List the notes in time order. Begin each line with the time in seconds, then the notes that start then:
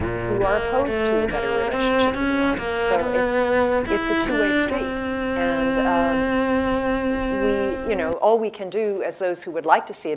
0.00 A#2
0.43 A#3
0.86 A3
1.30 A#3
1.72 C4
2.14 C#4
2.57 A#3
2.99 B3
3.86 E4
4.30 D4
4.69 C4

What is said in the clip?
who are opposed to a better relationship with Iran. So it's, it's a two way street. And um, we, you know, all we can do as those who would like to see a